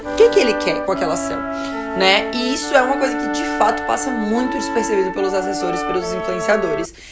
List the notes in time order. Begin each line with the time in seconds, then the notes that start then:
0.00 B3 D4 G4 D5
0.85 C#4 E4 E5
1.71 A3 A4
2.57 D4 F#5
4.28 C#4 E4 A5
5.13 D4 F#5
5.57 A4 D5
6.00 A3 C#5 E5
6.45 G4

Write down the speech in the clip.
que, que ele quer com aquela ação? Né? E isso é uma coisa que de fato passa muito despercebido pelos assessores, pelos influenciadores.